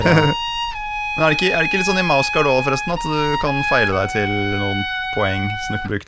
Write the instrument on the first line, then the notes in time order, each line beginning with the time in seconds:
oboe
0.00 A#5
0.74 G#5
2.95 A#5
3.46 G#5
3.91 F#5